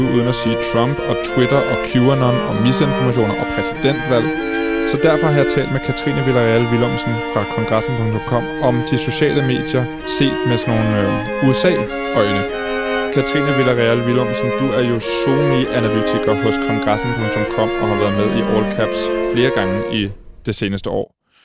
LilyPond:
<<
  \new Staff \with { instrumentName = "violin" } { \time 4/4 \tempo 4 = 96 d''4. dis''8 f''4 d''4 | dis''4 f''4 g''2 | f''1~ | f''4 g''2. |
ais''4 gis''2 f''4 | fis''4 f''4 dis''2 | cis''4 dis''4 f''4 fis''4 | f''4 dis''2 cis''4 | }
  \new Staff \with { instrumentName = "violin" } { \time 4/4 ais'2 c''4 ais'4~ | ais'2. a'4~ | a'4 ais'2.~ | ais'1 |
dis''2 c''4 cis''4 | dis''4 cis''4 c''2 | ais'4 gis'2 ais'8 c''8 | cis''2 c''4 ais'4 | }
  \new Staff \with { instrumentName = "viola" } { \time 4/4 f'1 | g'4 d'4 dis'4 e'4 | f'4 d'2.~ | d'4 dis'2. |
fis'4 dis'4 gis'2~ | gis'1 | f'4 dis'4 cis'4. dis'8 | f'4 ais4 f'2 | }
  \new Staff \with { instrumentName = "cello" } { \time 4/4 ais,4 ais4 a4 ais8 gis8 | g4 ais4 dis4 cis'4 | d'4 ais2.~ | ais4 dis2. |
dis'4 c'4 gis4 cis'4 | c'4 cis'4 gis2 | ais4 c'4 cis'4 ais4~ | ais8 gis8 g4 a4 ais4 | }
>>